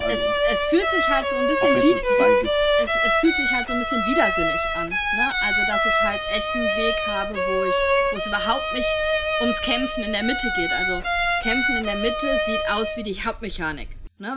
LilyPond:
\new Staff \with { instrumentName = "violin" } { \time 4/4 \tempo 4 = 147 d''2 e''4 cis''4~ | cis''4 b'4 d''4 e''4 | fis''4 e''2. | gis''4 fis''4 e''4 dis''4~ |
dis''2 cis''2 | dis''1~ | dis''4 fis''2 f''4 | fis''4 dis''2. | }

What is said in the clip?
Also, es, es fühlt sich halt so ein bisschen es wie, gibt. es, es fühlt sich halt so ein bisschen widersinnig an. Ne? Also, dass ich halt echt einen Weg habe, wo ich, wo es überhaupt nicht ums Kämpfen in der Mitte geht. Also, Kämpfen in der Mitte sieht aus wie die Hauptmechanik, ne?